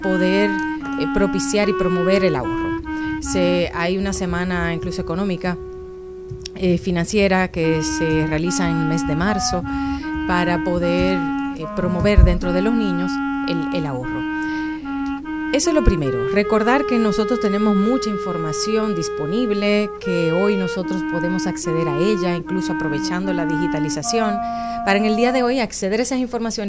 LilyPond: \new Staff \with { instrumentName = "clarinet" } { \time 4/4 \tempo 4 = 75 dis'4 cis'4 fis'4 e'8 dis'8 | cis'8 fis'2.~ fis'8~ | fis'4. dis'4 cis'4 b8 | cis'8 dis'4 cis'4 gis4 cis'8~ |
cis'4. dis'4 cis'8 dis'8 f'8 | g'8 gis'2.~ gis'8~ | gis'4 ais'4 dis'4 f'4 | dis'4 d'4 ais2 | }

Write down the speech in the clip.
poder eh, propiciar y promover el ahorro. Se, hay una semana incluso económica eh, financiera que se realiza en el mes de marzo para poder eh, promover dentro de los niños el, el, ahorro. Eso es lo primero, recordar que nosotros tenemos mucha información disponible, que hoy nosotros podemos acceder a ella, incluso aprovechando la digitalización, para en el día de hoy acceder a esa información